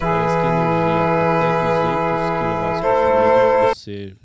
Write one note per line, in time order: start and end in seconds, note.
0.00 2.82 E3
0.00 3.73 E4
0.00 2.81 G#4
0.00 2.81 B4
2.81 3.73 A3
2.81 3.73 A4
2.81 3.73 C5